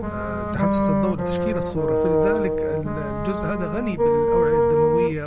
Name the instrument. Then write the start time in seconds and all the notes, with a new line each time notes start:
bassoon
0.00 G#3
0.57 G3
1.17 F3
1.73 D#3
2.84 G#3
3.97 A#3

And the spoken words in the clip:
آه تحسس الضوء لتشكيل الصورة. فلذلك الجزء هذا غني بالأوعية الدموية